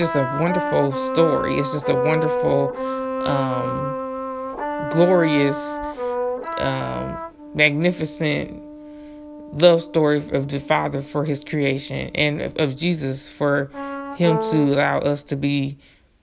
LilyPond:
\new Staff \with { instrumentName = "trombone" } { \time 4/4 \tempo 4 = 131 e'4 d'4 c'2 | b2 c'2~ | c'2 d'2~ | d'4 b4 e'2 |
d'1~ | d'1~ | d'1~ | d'2 cis'4 a4 | }